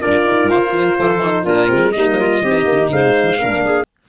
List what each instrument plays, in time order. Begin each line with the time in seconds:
0.00 tuba D4, horn F4, clarinet A#4, trumpet D5
0.24 tuba D#4
0.47 tuba F4, trumpet C5
0.98 tuba F3, clarinet A4
1.21 horn D#4
1.43 tuba A#3, horn D4, clarinet F4, trumpet A#4
1.66 tuba G#3, horn C4
1.91 tuba G3, horn A#3, clarinet D#4, trumpet D#5
2.19 clarinet F4
2.41 tuba C4, horn D#4, clarinet G4
2.64 tuba A#3
2.91 tuba G#3, clarinet C5, trumpet F5
3.38 tuba A#3, horn D4, clarinet A#4
3.64 clarinet G#4